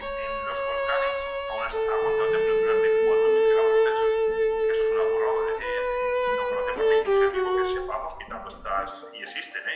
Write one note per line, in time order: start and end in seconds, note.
0.00 1.71 C#5
1.71 5.61 A4
5.61 6.76 B4
6.77 7.05 A4
7.05 7.33 G4
7.33 7.91 F#4